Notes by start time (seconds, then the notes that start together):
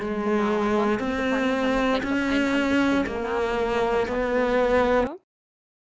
0.00 G#3
0.99 C4
2.03 C#4
3.06 A#3
4.07 B3